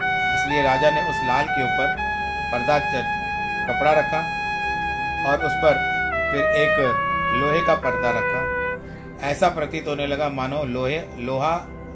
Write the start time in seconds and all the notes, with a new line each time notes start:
0.00 F#5
0.48 A5
1.46 F#5
1.96 G#5
3.67 F#5
3.91 G#5
5.39 F#5
6.11 E5
6.36 D#5
6.83 C#5
7.82 B4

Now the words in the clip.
इसलिए राजा ने उस लाल के ऊपर पर्दा कपड़ा रखा और उस पर फिर एक लोहे का पर्दा रखा। ऐसा प्रतीत होने लगा, मानो लोहे, लोहा